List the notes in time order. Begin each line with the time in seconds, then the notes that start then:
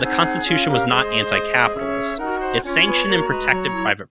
0.00 C4 D#4 G#4 F#5
0.43 C#4 F4 F5
0.67 G4 A#4
0.87 G#3 G#4 C5 D#5
1.74 C#4 C#5 E5
2.18 D#4 F#4 A#4 F#5
2.40 C5
2.62 C#4 F4 C#5 G#5
2.85 B3
3.06 A#3 F#4 A#5
3.28 G#3 B4
3.51 F#3 C#5
3.70 E4